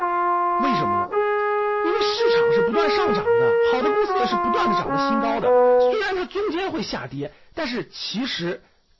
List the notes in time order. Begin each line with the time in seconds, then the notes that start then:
0.00 F4
1.12 G#4
2.17 A#4
2.72 G#4
3.24 A#4
3.81 G#4
4.07 F#4
4.30 F4
4.86 C#4
5.42 B3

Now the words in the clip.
为什么呢？因为市场是不断上涨的，好的公司也是不断的涨的新高的。虽然它中间会下跌，但是其实